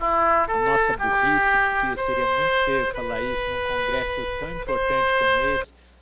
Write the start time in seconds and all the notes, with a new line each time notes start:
0.00 E4
0.47 A4
0.99 G4
1.96 C5
2.93 B4
4.67 C5